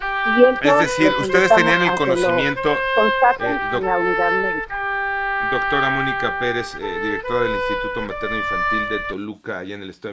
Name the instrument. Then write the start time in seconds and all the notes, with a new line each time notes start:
oboe
0.00 G4
0.65 A4
0.84 B4
1.28 C5
2.14 B4
2.55 C5
3.38 G4
3.81 A4
4.69 G4
6.81 A4
7.23 B4
8.09 D5